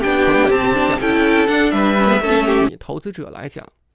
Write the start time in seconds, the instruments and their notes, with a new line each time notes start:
0.00 cello B3, viola D4, violin G4 G5
0.49 viola C4, cello C4, violin A5
0.74 viola D4
1.00 cello C#4, viola E4, violin A4 G5
1.47 viola D4, cello D4, violin F#5
1.71 cello G3, violin B4 E5
1.97 viola C#4
2.09 viola B3
2.20 cello A3, viola C#4, violin A4
2.46 violin G4